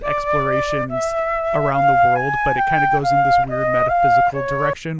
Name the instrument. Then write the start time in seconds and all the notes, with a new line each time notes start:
flute
0.02 D5
0.88 E5
1.72 F5
2.15 G#5
2.57 G5
3.02 F5
3.48 D#5
3.88 F5
4.33 C#5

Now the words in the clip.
explorations around the world, but it kind of goes in this weird metaphysical direction